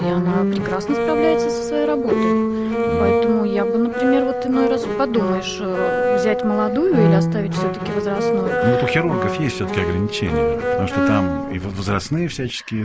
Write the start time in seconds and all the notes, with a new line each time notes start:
0.00 F3
0.28 G3
0.59 G#3
0.88 A#3
2.10 A3
2.70 A#3
3.92 B3
4.52 A#3
4.85 G#3
5.15 F#3
5.73 B3
6.92 E3
7.54 F#3
7.86 G#3
8.15 A#3
8.49 B3
9.09 F#3
9.67 G#3
10.29 A#3
10.60 B3
10.89 C#4